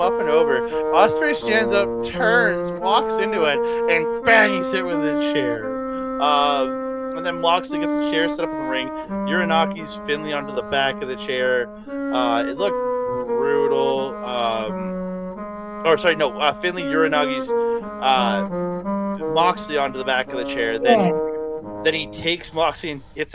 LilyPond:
\new Staff \with { instrumentName = "bassoon" } { \time 4/4 \tempo 4 = 86 ais4 dis4 ais,4 f4 | a4 ais4 c'4 d'4 | c'2. d'4 | dis'4 g4 gis2~ |
gis4 cis'4 b4 ais4 | gis4 fis4 gis2 | cis'8 c'8 ais8 gis8 g8 f8 g8 dis8 | gis4 cis4 dis4 gis,4 | }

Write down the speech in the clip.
up and over. Ospreay stands up, turns, walks into it, and bang, he's hit with a chair. Um, and then Moxley gets the chair set up in the ring. Uranage's Finlay onto the back of the chair. Uh, it looked brutal. Um, or sorry, no, uh, Finlay Uranage's uh, Moxley onto the back of the chair. Then yeah. then he takes Moxley and hits